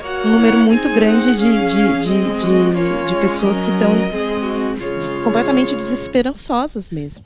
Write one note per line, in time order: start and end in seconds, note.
0.00 0.66 A#3
0.00 0.38 F#4
0.00 0.68 C#5
0.00 0.69 F#5
0.38 0.68 E4
0.66 1.35 C4
0.66 1.36 D#4
0.66 2.40 G#4
0.66 1.03 G#5
1.05 1.39 F#5
1.36 2.04 C#4
1.36 2.06 C#4
1.36 2.06 F5
2.04 2.72 G#3
2.04 2.73 C4
2.04 2.74 D#5
2.41 2.74 F#4
2.72 3.06 A#3
2.72 4.09 C#4
2.72 3.42 F4
2.72 3.38 C#5
3.08 3.42 G#3
3.38 4.10 F#3
3.38 4.11 A#4
3.38 4.75 D#5
4.11 4.79 G#3
4.11 4.79 C4
4.11 4.42 G#4
4.42 4.76 F#4
4.78 6.16 C#3
4.78 6.17 G#3
4.78 6.15 F4
4.78 6.16 C#5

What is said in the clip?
um número muito grande de, de, de, de, de pessoas que estão completamente desesperançosas mesmo.